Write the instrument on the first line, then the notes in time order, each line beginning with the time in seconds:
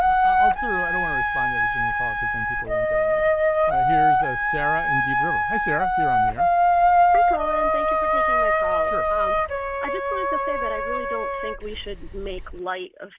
flute
0.00 F#5
0.55 G#5
2.66 D#5
3.70 F#5
4.22 G#5
5.78 F#5
6.36 F5
7.37 D#5
9.48 C#5